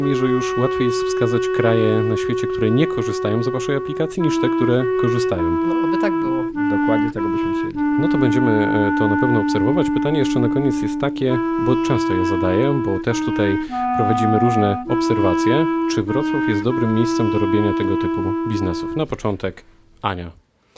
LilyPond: \new Staff \with { instrumentName = "clarinet" } { \time 4/4 \tempo 4 = 101 fis'1~ | fis'2. e'4 | fis'4 e'2 d'4 | e'4 d'2.~ |
d'2. e'4~ | e'2 dis'4 b4~ | b4 e'2 dis'4 | e'1 | }